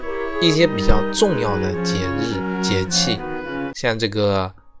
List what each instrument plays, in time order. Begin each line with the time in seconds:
0.00 cello E4, clarinet G4, horn A#4, oboe C#5
0.31 horn G#4, clarinet G#4
0.57 cello G3, clarinet D#4, horn A#4, oboe D#5
1.17 cello G#3, horn G#4, oboe B4
1.46 cello F#3
1.72 cello F3, clarinet C#4, oboe C#5
2.00 cello C#3, horn F4
2.28 cello F#3, horn F#4, oboe A#4
2.86 cello F3, clarinet A#3, horn C#4, oboe F#4
3.14 cello D#3, clarinet B3, horn F#4, oboe B4
3.42 cello C#3, clarinet C#4, horn F4